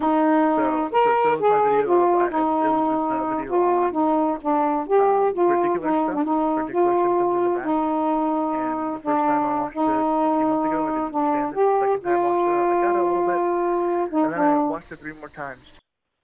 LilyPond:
\new Staff \with { instrumentName = "saxophone" } { \time 4/4 \tempo 4 = 130 dis'2 ais'4 gis'4 | f'4 dis'2~ dis'8 f'8~ | f'8 dis'4 d'4 g'4 f'8~ | f'8 dis'8. d'16 dis'4 f'4.~ |
f'8 dis'2. d'8~ | d'4 dis'2. | d'4 g'4 f'2~ | f'2~ f'8 dis'8 d'4 | }